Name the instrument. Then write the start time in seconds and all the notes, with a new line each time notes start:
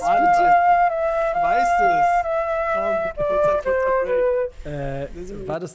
flute
0.00 F5
0.89 E5
1.33 F5
2.22 E5
3.16 D5
3.64 C5
4.06 B4